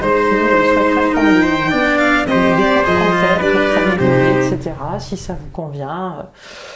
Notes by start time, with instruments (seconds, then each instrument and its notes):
0.00 tuba G#3, cello D#4, violin C5, trumpet C5
1.13 tuba D#4, trumpet A#4, violin G5
1.41 trumpet C5
1.70 tuba B3, cello D4, trumpet D5
1.97 violin F5
2.26 tuba C4, cello G4, trumpet C5, violin D#5
2.58 violin D5
2.84 tuba F3, cello G#4, violin D#5
3.11 cello F4
3.37 tuba G3, cello D4, trumpet B4, violin D5
3.70 cello D#4
3.83 cello F4
3.97 tuba C3, cello D#4, trumpet G4, violin C5